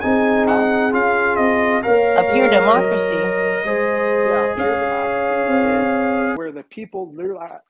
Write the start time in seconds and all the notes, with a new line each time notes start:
0.00 C4 D#4 G#4 G#5
0.47 F#5
0.91 C#4 F4 F5
1.36 C4 D#5
1.82 A#3 A#4 C#5 F5
2.28 G#3
2.73 F#3 D#5
3.64 G#3 G#4 C5
4.56 C#4 C#5 F5
5.47 C4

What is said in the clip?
Huh? A pure democracy. Yeah, pure democracy is where the people literally.